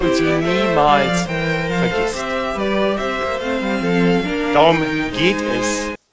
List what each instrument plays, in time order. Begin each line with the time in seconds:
0.00 cello C4, viola E4, violin G4 C5
0.20 cello B3, violin D5
0.40 cello A3, viola A4, violin C5 E5
0.85 cello G3, violin D5 F5
1.04 cello F3
1.23 cello E3, viola A#4, violin C5 G5
1.68 cello F3, violin F5
1.91 cello A3, viola A4
2.12 cello C4, viola G4, violin E5
2.54 cello G3, violin B4 D5
2.97 cello C4, violin C5 E5
3.22 cello A#3
3.39 cello A3, viola C4, violin F5
3.61 cello G3
3.80 cello F3, violin A4
4.23 cello A#3, viola D4, violin A#4
4.67 cello D#3, viola D#4, violin G5
5.11 cello G#3, violin C5 G#5